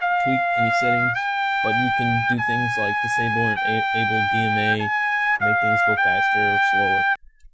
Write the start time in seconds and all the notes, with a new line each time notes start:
0.00 F5
1.15 G5
2.37 G#5
3.56 G5
4.78 G#5
5.40 F5
5.97 G5